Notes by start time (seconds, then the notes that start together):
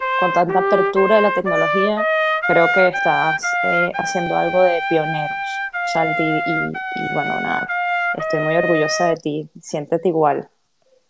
0.00 C5
0.48 G4
0.95 C5
1.44 D5
1.96 D#5
2.41 F5
2.92 G5
3.42 F5
3.93 G5
5.72 F5
6.73 F#5
7.68 F5
8.18 D#5